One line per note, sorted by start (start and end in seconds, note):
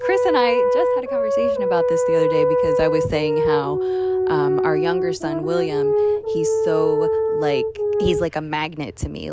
0.00 1.03 B4
1.04 1.55 C#5
1.55 3.11 B4
3.11 3.63 A#4
3.63 5.18 F#4
5.20 5.42 E4
5.42 5.68 F#4
5.68 6.20 G#4
6.23 7.75 A4
7.75 8.27 G#4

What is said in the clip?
Chris and I just had a conversation about this the other day because I was saying how um, our younger son, William, he's so like, he's like a magnet to me.